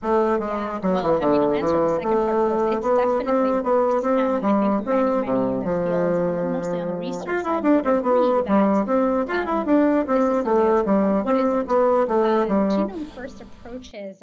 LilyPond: \new Staff \with { instrumentName = "bassoon" } { \time 4/4 \tempo 4 = 149 a4 gis4 fis8 e8 d4 | e4 a2 b4 | c'4 b4 c'4 g4 | c'4 c4 f2~ |
f2 f'8 e'8 d'8 c'8 | b4 g4 c'4 f'8 e'8 | d'4 c'4 a4 g4 | c'4 b4 a4 g4 | }